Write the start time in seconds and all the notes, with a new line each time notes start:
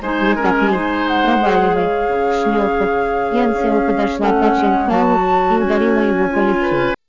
0.00 G#3 D#4 C5 G#5
0.35 C#4 A#4
0.71 D#4 C5
1.07 F#5
1.41 G#4
1.74 C#5 F5
2.08 C#3
3.53 C#4
4.19 A3 C#4 F#5
4.56 G#3
4.88 F#3 F#4 A5
5.58 C#4 G#5
6.30 F4
6.61 B4